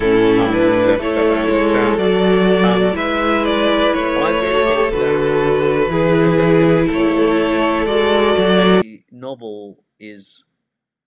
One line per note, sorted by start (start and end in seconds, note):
0.00 0.96 A2
0.00 0.50 C#4
0.00 0.98 E4
0.00 0.48 A4
0.50 0.99 D4
0.50 1.01 B4
0.98 1.47 A3
0.98 1.97 E4
0.98 2.95 A4
0.98 1.98 C#5
1.49 1.98 G#3
1.97 2.94 F#3
1.97 2.92 F#4
1.97 2.95 D5
2.92 3.92 G#3
2.92 4.40 E4
2.92 4.43 B4
2.92 3.44 E5
3.44 3.93 D5
3.93 4.92 A3
3.93 4.91 C#5
4.42 4.64 F#4
4.42 5.91 A4
4.64 4.89 G4
4.91 5.88 D3
4.91 5.90 F#4
4.91 6.88 B4
5.88 6.86 E3
5.88 7.87 E4
5.88 6.86 G#4
6.86 7.85 A3
6.86 8.82 A4
6.86 7.86 C#5
7.85 8.35 G#3
7.85 8.82 F#4
7.85 8.82 D5
8.37 8.82 F#3